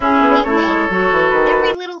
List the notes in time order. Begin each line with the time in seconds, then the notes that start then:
0.00 C#4 E4 G#4
0.20 B3
0.44 A3 E4 A4 C#5
0.66 G#3
0.89 F#3 F#4
1.11 E3
1.29 D#3 B4